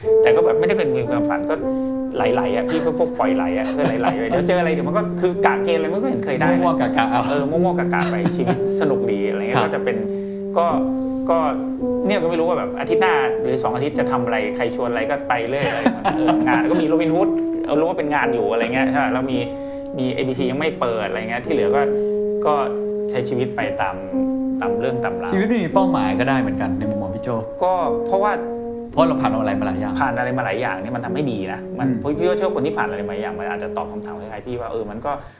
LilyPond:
\new Staff \with { instrumentName = "tuba" } { \time 4/4 \tempo 4 = 56 a4 d'8 c'8 b4 c'4 | f4 g4 c'4 f4 | g2 c'4 b4 | a4 b4 cis'4 dis'4 |
e'8 cis'8 ais8 c'8 cis'4 fis4 | gis2 cis'8 c'8 ais4 | c'4 cis'4 ais4 c'4 | cis'4 fis4 gis2 | }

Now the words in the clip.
แต่ก็แบบไม่ได้เป็นมีความฝันก็ไหลๆอะพี่ก็พวกปล่อยไหลอะคือไหลๆไปเดี๋ยวเจออะไรเดี๋ยวมันก็คือกะเกณฑ์อะไรมันก็เห็นเคยได้นะม่วงๆกะกะเอาเออมั่วๆกะๆไปชีวิตสนุกดีอะไรเงี้ครัยบก็จะเป็นก็ก็เนี่ยก็ไม่รู้ว่าแบบอาทิตย์หน้าหรือสองอาทิตย์จะทำอะไรใครชวนอะไรก็ไปเรื่อยอะไรเอองานก็มีโรบินฮูดรู้ว่าเป็นงานอยู่อะไรเงี้ยใช่ไหมแล้วมี มี ABC ยังไม่เปิดอะไรเงี้ยที่เหลือก็ ก็ใช้ชีวิตไปตามตามเรื่องตามราวชีวิตไม่มีเป้าหมายก็ได้เหมือนกันในมุมมองพี่โจก็เพราะว่าเพราะเราผ่านอะไรมาหลายอย่าง ผ่านอะไรมาหลายอย่างนี่มันทำให้ดีนะมันอืมพี่ว่าเชื่อว่าคนที่ผ่านอะไรมาหลายอย่างมันอาจจะตอบคำถามคล้ายๆพี่ว่าเออมันก็